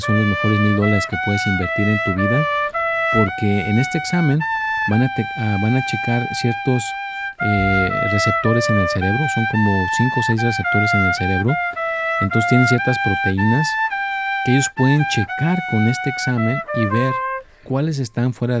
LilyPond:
\new Staff \with { instrumentName = "trumpet" } { \time 4/4 \tempo 4 = 110 d''4. e''8 fis''4 e''4 | d''4 e''4 fis''2 | a''4 g''2.~ | g''4. f''4 e''4 d''8~ |
d''8 g''4 a''4. g''8 f''8~ | f''8 g''8 f''8 e''4 f''4 g''8~ | g''8 a''4 g''4. a''8 g''8 | fis''2 e''8 d''8 c''4 | }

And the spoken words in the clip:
son los mejores mil dólares que puedes invertir en tu vida, porque en este examen van a, ah, van a checar ciertos eh, receptores en el cerebro, son como cinco o seis receptores en el cerebro. Entonces tienen ciertas proteínas que ellos pueden checar con este examen y ver cuáles están fuera